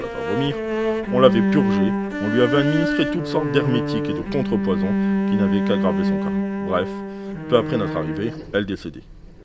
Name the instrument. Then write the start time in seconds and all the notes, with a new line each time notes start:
cello
0.00 A#3
0.50 A3
1.06 G3
2.11 D4
3.16 D3
4.25 G3
7.34 D#3